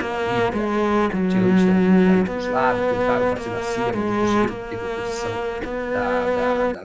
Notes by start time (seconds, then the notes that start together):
0.00 A#3
0.52 G#3
1.12 F#3
2.26 B3
3.37 A#3
3.93 G#3
4.48 A#3
5.64 B3